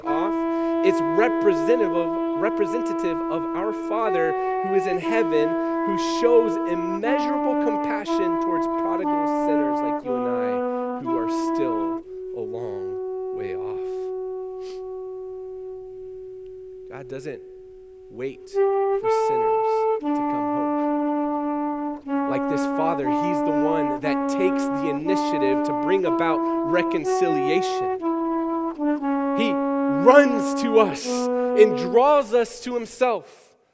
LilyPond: \new Staff \with { instrumentName = "saxophone" } { \time 4/4 \tempo 4 = 60 e'1 | fis'4 e'2 d'4 | e'4 d'4 b4 e'4 | fis'1~ |
fis'2~ fis'8 g'8 a'4 | d'2 cis'4 d'4 | cis'4 d'4 e'4 fis'4 | e'8. d'16 cis'2 b4 | }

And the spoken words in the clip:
off. It's representative of, representative of our Father who is in heaven, who shows immeasurable compassion towards prodigal sinners like you and I who are still a long way off. God doesn't wait for sinners to come home. Like this father, he's the one that takes the initiative to bring about reconciliation. He runs to us and draws us to himself.